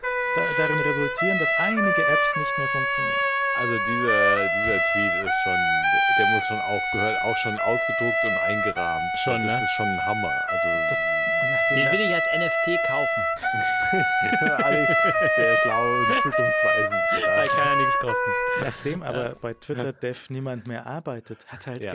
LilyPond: \new Staff \with { instrumentName = "trumpet" } { \time 4/4 \tempo 4 = 103 b'2 e''4 d''4 | cis''2. d''8 e''8~ | e''4 fis''4 g''4 fis''4~ | fis''4 e''2 fis''4~ |
fis''2 e''2~ | e''2. fis''4~ | fis''4 e''4 dis''4 cis''4 | dis''4 e''8 dis''8 cis''4 b'4 | }